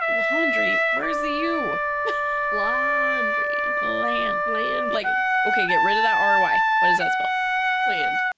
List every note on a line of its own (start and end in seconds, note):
0.00 1.00 E5
1.02 5.02 D5
5.03 5.68 F#5
5.68 6.99 A5
6.99 8.32 F#5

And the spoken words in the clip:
Laundry. Where's the U? Laundry. Land. Landry. Like, okay, get rid of that RY. What does that spell? land.